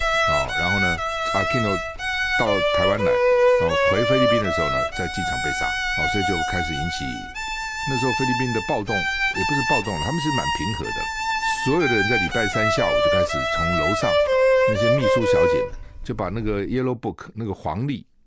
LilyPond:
\new Staff \with { instrumentName = "violin" } { \time 4/4 \tempo 4 = 122 e''4 fis''4 e''2 | fis''4 d''4 b'4. cis''8 | d''4 e''4 fis''2~ | fis''2. a''4~ |
a''2 g''4 a''4 | ais''2 a''2 | g''4 fis''8 e''8 d''4 e''4~ | e''8 d''8 c''4 d''8 c''8 b'4 | }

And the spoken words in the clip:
哦，然后呢，阿基诺到台湾来，然后回菲律宾的时候呢，在机场被杀，哦，所以就开始引起那时候菲律宾的暴动，也不是暴动了，他们是蛮平和的了。所有的人在礼拜三下午就开始从楼上 那些秘书小姐们就把那个 Yellow Book 那个黄历